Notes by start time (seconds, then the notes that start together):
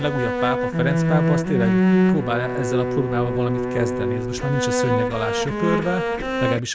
0.00 B3
0.72 E3
1.45 F#3
2.18 B2
4.40 B3
5.11 A#3
5.49 G#3
5.82 A#3
6.21 C4